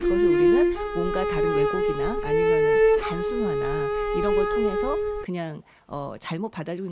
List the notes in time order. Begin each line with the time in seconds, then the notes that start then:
0.01 F4
0.75 G#4
2.25 A4
3.01 G#4